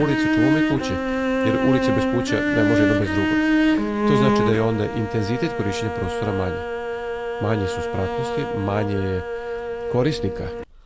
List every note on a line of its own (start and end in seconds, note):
0.00 0.76 D#4
0.79 2.27 C4
2.27 3.03 D4
3.06 3.77 D#4
3.77 4.53 G#3
4.55 10.63 A#3